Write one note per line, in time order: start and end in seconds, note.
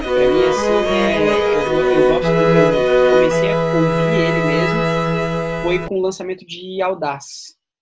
0.00 0.31 B3
0.00 0.56 F#4
0.00 0.85 B4
0.00 2.18 D#5
0.31 0.55 A#3
0.55 0.83 G#3
0.55 0.84 G#4
0.85 1.14 G3
0.85 1.13 A#4
0.85 1.11 C#5
1.11 1.38 G#3
1.11 1.66 G#4
1.11 5.88 B4
1.38 1.65 A#3
1.66 2.21 B3
1.66 2.20 F#4
2.21 2.74 E3
2.21 2.76 G#4
2.21 2.71 E5
2.71 3.29 B3
2.71 3.30 F#4
2.71 3.26 D#5
3.30 5.88 E3
3.30 5.88 G#4
3.30 5.88 E5